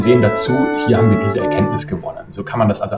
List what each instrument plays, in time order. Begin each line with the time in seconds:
0.00 tuba C#4, trombone E4, horn A4, trumpet E5
0.47 trombone D4, tuba D4, trumpet F#5
0.92 tuba A3, trombone C#4, trumpet E5
1.18 horn G4
1.37 tuba D3, trombone D4, horn F#4, trumpet D5